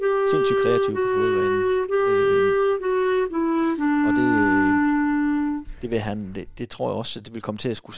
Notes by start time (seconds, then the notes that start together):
0.00 G4
0.92 F#4
1.88 G4
2.80 F#4
3.30 E4
3.76 D4